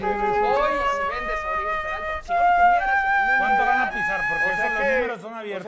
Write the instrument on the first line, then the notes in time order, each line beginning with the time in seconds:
flute
0.01 G#4
0.56 C#5
1.10 D#5
2.27 F5
2.79 G5
3.90 G#5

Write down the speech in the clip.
Eso. Hoy, si vendes a Oribe Peralta, si no lo tuvieras en el mundo ¿Cuánto ideal, gana Pizarro? Porque O eso sea los que- números son abiertos.